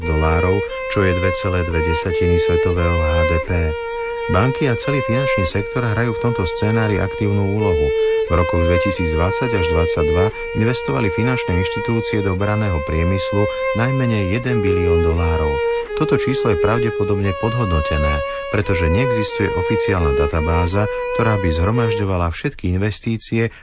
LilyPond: \new Staff \with { instrumentName = "violin" } { \time 4/4 \tempo 4 = 87 ais'4 c''4. ais'8 a'4 | c''4 ais'2 c''4 | ais'2. a'4 | c''4 ais'4. a'8 ais'4~ |
ais'2 c''2~ | c''4 gis'4 ais'4 gis'4~ | gis'4 cis''2 b'4 | ais'4 gis'8 ais'8 b'4. ais'8 | }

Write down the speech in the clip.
dolárov, čo je 2,2 svetového HDP. Banky a celý finančný sektor hrajú v tomto scénári aktívnu úlohu. V rokoch 2020 až 2022 investovali finančné inštitúcie do braného priemyslu najmenej 1 bilión dolárov. Toto číslo je pravdepodobne podhodnotené, pretože neexistuje oficiálna databáza, ktorá by zhromažďovala všetky investície